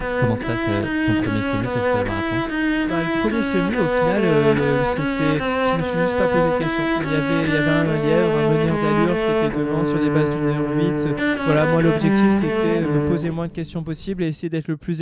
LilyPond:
\new Staff \with { instrumentName = "cello" } { \time 4/4 \tempo 4 = 145 b4 e'4 dis'4 cis'4 | b4 e'4 dis'4 e'4 | cis'4 b4 a4 b4 | cis'4 c'4 b2 |
e'4 cis'4 d'4 a4~ | a4 gis4 a4 d4~ | d2. d'8 cis'8 | b8 a8 g4 a4 d4 | }